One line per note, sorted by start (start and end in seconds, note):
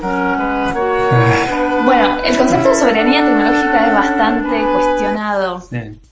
0.00 0.36 F#3
0.00 0.77 C#4
0.00 0.37 A#4
0.00 2.22 F#5
0.36 0.73 G#3
0.36 0.74 B4
0.73 1.47 A#3
0.73 1.12 F#4
0.73 1.46 C#5
1.12 1.47 E4
1.46 2.21 B3
1.46 2.21 D4
1.46 2.57 B4
2.22 2.96 C#4
2.22 2.94 E4
2.22 2.92 E5
2.62 4.43 A4
2.92 5.16 D4
2.92 3.65 D4
2.92 4.41 F#5
3.65 4.39 C#4
4.42 5.17 B3
4.42 5.17 B4
4.42 5.16 G#5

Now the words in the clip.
Bueno, el concepto de soberanía tecnológica es bastante cuestionado Sí.